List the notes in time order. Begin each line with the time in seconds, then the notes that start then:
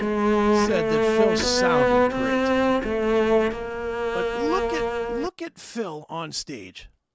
0.00 G#3
0.68 A3
1.42 B3
2.11 C4
2.83 A3
3.51 A#3